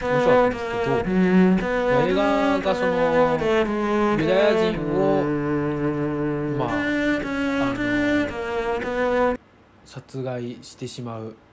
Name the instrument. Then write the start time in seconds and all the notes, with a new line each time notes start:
cello
0.01 B3
0.52 A#3
1.05 F#3
1.61 B3
2.09 C#4
2.63 B3
3.39 A3
3.66 G#3
4.21 A3
4.75 D3
6.68 D4
7.23 C#4
7.76 D4
8.29 A#3
8.83 B3